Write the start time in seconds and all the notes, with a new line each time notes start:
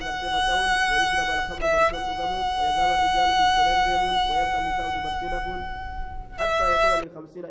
0.00 F#5
1.61 E5
1.92 F#5
6.38 E5